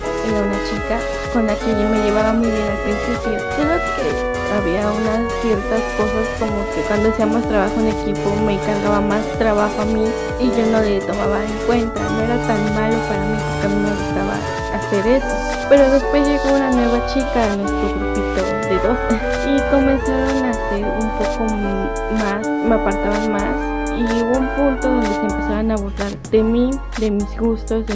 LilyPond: <<
  \new Staff \with { instrumentName = "trumpet" } { \time 4/4 \tempo 4 = 75 e''2 fis''4 e''4 | fis''8 e''8 d''4 cis''4 d''4 | e''4 fis''2.~ | fis''4 e''2 fis''4~ |
fis''4. g''8 a''4 g''4 | a''4 g''4 fis''4 e''8 fis''8 | g''4 a''4 g''2 | fis''4. g''8 a''8 g''8 fis''4 | }
  \new Staff \with { instrumentName = "horn" } { \time 4/4 b'4 cis''4 dis''4 cis''4~ | cis''4 b'4 ais'4 b'4 | a'1 | b'2 a'2~ |
a'2. d''4 | cis''4 d''4 a'8 b'8 cis''4 | d''4 cis''4 d''4 a'4~ | a'1 | }
  \new Staff \with { instrumentName = "trombone" } { \time 4/4 gis'2 a'4 gis'4 | fis'1 | e'4 d'2.~ | d'2 cis'4 d'4~ |
d'2 e'4 d'8 e'8 | fis'4. e'8 fis'8 g'8 a'4 | b'4 e'4 d'4 e'4 | d'2 e'4 d'4 | }
  \new Staff \with { instrumentName = "tuba" } { \time 4/4 e'8 dis'8 cis'4 c'4 cis'8 b8 | ais4 b4 fis4 b4 | cis'4 d'4 d4 d'8 cis'8 | b8 a8 g4 a4 d4~ |
d4 d'4 cis'4 b4 | a4 b8 cis'8 d'4 cis'4 | b4 a4 b4 cis'4 | d'2 cis'4 d'4 | }
>>